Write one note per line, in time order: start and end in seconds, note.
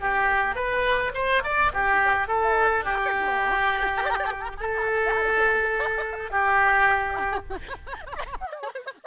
0.00 0.55 G4
0.55 1.12 B4
1.14 1.42 C5
1.43 1.72 D5
1.73 2.27 G4
2.27 2.84 A4
2.84 4.56 G4
4.60 6.30 A4
6.30 7.45 G4